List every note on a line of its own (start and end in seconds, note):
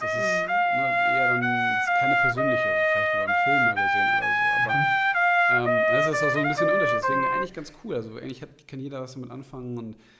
0.00 0.47 D#5
0.47 1.41 F5
1.41 1.86 F#5
1.86 2.33 F5
2.36 3.27 D#5
3.27 3.74 F5
3.76 4.21 G5
4.21 4.68 G#5
4.68 5.14 G5
5.14 5.61 F5
5.64 6.11 D#5
6.12 6.35 D5
6.35 6.43 D#5
6.43 6.55 F5
6.56 7.02 D5
7.02 7.49 C5